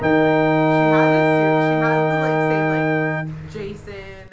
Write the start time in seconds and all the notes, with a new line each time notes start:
0.00 D#3 D#4 A#4 G5